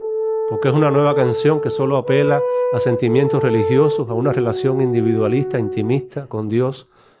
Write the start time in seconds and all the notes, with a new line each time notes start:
0.00 A4
2.03 B4
3.04 A4
4.07 F#4